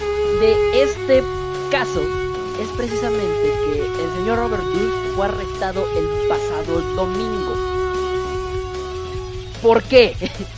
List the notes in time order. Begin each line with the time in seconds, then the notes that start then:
0.00 G#4
0.96 F#4
2.89 G#4
3.78 F#4
5.74 G#4
6.66 F#4